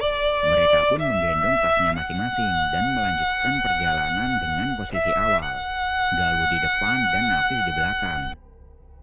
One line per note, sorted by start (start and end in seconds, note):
0.00 0.98 D5
0.99 1.95 E5
1.95 4.90 F#5
4.94 5.41 E5
5.41 8.34 F#5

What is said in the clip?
Mereka pun menggendong tasnya masing-masing dan melanjutkan perjalanan dengan posisi awal. Galuh di depan dan Nafis di belakang.